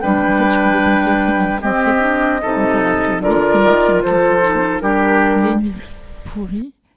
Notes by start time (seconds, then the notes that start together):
0.00 G3 D4 B4 G5
1.60 C4 G4 D#5
1.99 D4
2.42 C3 D#4 A4
3.20 D3 F4 A#4 D5
3.63 D#3
4.03 F3 A4 C5
4.41 D#4
4.79 G3 D4 G4 A#4